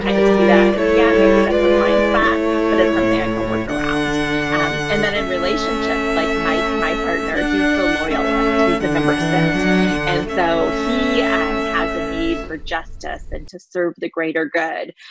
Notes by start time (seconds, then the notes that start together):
0.00 G3 G4 A#4
0.07 D5
0.38 F4
0.74 A3 E4 A4 C#5
1.15 G3
1.47 G#3 F4 B4 D5
1.86 E4
2.21 A3 A4 C#5
2.92 A2
3.67 D3 D4 F#5
5.13 A3 C#4 E5
7.34 D4 F#5
8.07 A3 C#4 E5
8.80 D3 D4 F#5
9.19 E3
9.53 F#3
9.90 D3
10.24 A3 C#4 E5